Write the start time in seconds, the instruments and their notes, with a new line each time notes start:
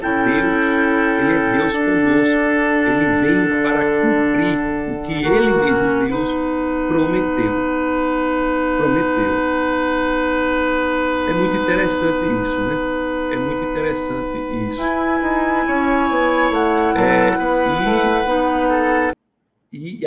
0.00 bassoon C#4, clarinet E4, oboe A4, flute G5
1.72 bassoon D4, clarinet D4, flute F#5
3.49 bassoon D3
5.22 bassoon A#3, clarinet F#4, oboe F#4
5.62 clarinet C#4
6.08 bassoon B3, clarinet D#4, oboe B4
14.76 bassoon E4, clarinet E4, flute G#5
15.22 bassoon D#4
15.66 bassoon C#4, oboe C#5
16.09 bassoon B3
16.50 bassoon A3, flute F#5
16.95 bassoon F#3, oboe A4
17.38 bassoon B3, oboe B4
17.84 bassoon A3
18.24 bassoon B3, clarinet D#4
18.69 oboe A4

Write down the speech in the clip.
Deus. Ele é Deus conosco. Ele vem para cumprir o que ele mesmo, Deus, prometeu. Prometeu. É muito interessante isso, né? É muito interessante isso. É, e, e